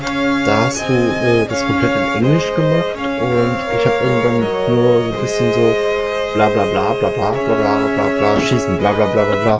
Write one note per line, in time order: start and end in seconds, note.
0.00 0.74 C#4
0.00 3.66 G#4
0.00 0.76 C#5
0.00 0.73 F5
0.74 1.48 C4
0.74 1.48 D#5
0.74 1.47 G#5
1.48 2.21 C#4
1.48 2.21 C#5
1.48 2.22 F5
2.21 2.95 G#3
2.21 2.94 C5
2.21 2.96 D#5
2.94 3.31 C#4
2.94 5.11 C#5
2.94 4.41 F5
3.33 3.70 C4
3.66 4.03 A#3
3.66 5.12 A#4
4.03 4.40 G#3
4.40 5.13 F#3
4.40 7.33 D#5
5.11 7.35 G#3
5.11 9.52 G#4
5.11 7.31 C5
7.34 8.79 C#4
7.34 8.78 C#5
7.34 8.80 E5
8.78 9.52 G#3
8.78 9.51 B4
8.78 9.16 D#5
9.16 9.52 E5